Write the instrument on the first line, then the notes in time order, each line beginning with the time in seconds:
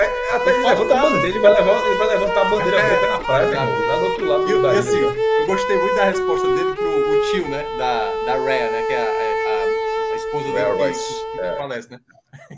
violin
0.01 B4
0.96 C#5
1.30 B4
2.26 A#4
2.55 B4
3.23 A#4
3.38 G#4
3.54 A#4
4.20 F#4
4.85 G#4
5.16 A4
5.48 B4
6.12 F#4
6.76 G#4
7.43 A4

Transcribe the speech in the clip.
É, até ele levanta nada. a bandeira, ele vai, levar, ele vai levantar a bandeira é, branca na praia, irmão, lá do outro lado e, da e, assim, Eu gostei muito da resposta dele pro o tio, né? Da, da Rhea, né? Que é a, a, a esposa dele que, que, que é. falece, né?